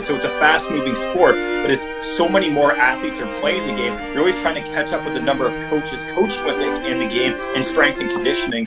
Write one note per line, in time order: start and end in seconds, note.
0.00 0.60 B3
0.00 1.15 G4
0.00 0.60 D5
0.00 0.57 G5
0.60 1.17 C4
0.60 1.17 C5
0.60 1.18 D#5
1.15 1.72 D4
1.15 1.71 F4
1.15 2.84 A#4
1.15 1.73 F5
1.72 2.56 D#4
1.72 4.00 D#4
1.72 3.43 G5
2.60 2.87 D4
2.84 3.15 C4
2.84 3.98 C5
3.15 3.42 A#3
3.42 3.99 G#3
3.42 4.57 F5
3.99 4.54 A#3
3.99 4.56 D4
3.99 6.25 A#4
4.54 6.24 D#3
4.54 6.26 D#4
4.54 7.96 G5
6.25 6.82 B3
6.25 6.79 G4
6.25 6.55 G4
6.55 6.81 D4
6.79 7.10 C4
6.79 7.10 E4
6.79 8.48 C5
7.10 7.39 D4
7.10 7.36 F4
7.36 7.67 E4
7.36 7.65 G4
7.65 7.95 C4
7.65 7.93 E4
7.95 8.22 F4
7.95 8.50 F4
7.95 8.23 A5
8.22 8.50 E4
8.22 8.50 G5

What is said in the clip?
So it's a fast moving sport, but as so many more athletes are playing the game, you're always trying to catch up with the number of coaches coaching with it in the game and strength and conditioning.